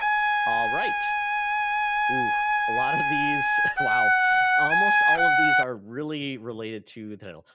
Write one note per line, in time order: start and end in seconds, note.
0.00 3.75 G#5
3.76 4.70 F#5
4.70 5.16 G#5
5.17 5.63 F#5